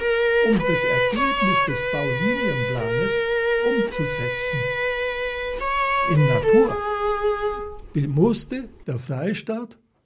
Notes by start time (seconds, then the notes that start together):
0.00 A#4
0.59 B4
1.15 C#5
1.68 B4
2.79 A#4
3.91 B4
5.60 C#5
6.16 B4
6.43 A4
6.68 G#4